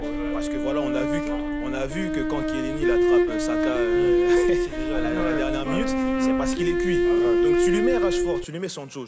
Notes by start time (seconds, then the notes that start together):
0.00 D4
1.90 D#4
2.81 F4
3.28 D#4
3.74 F4
4.71 D#4
5.63 C4
6.56 F4